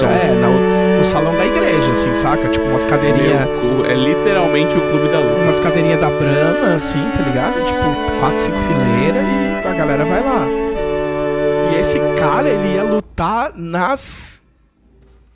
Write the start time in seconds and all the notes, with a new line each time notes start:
0.00 F#3 F#4 A4 D5
1.10 G#3 E4 B4
2.28 A3 A4 C#5
3.39 D3 F#4 D5
6.23 D4
6.79 C#4 D4 F#5
7.36 B3 B4
7.94 A3
8.50 G3 E5
9.62 A3 C#4 A4
10.74 D3 F#4 D5